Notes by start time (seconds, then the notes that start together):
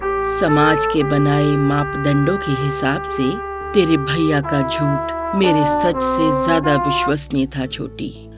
0.01 G4
0.47 A4
0.99 G4
4.43 E4
5.43 D4
5.92 C4
6.63 F4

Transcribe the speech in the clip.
समाज के बनाए मापदंडों के हिसाब से तेरे भैया का झूठ मेरे सच से ज़्यादा विश्वसनीय था छोटी।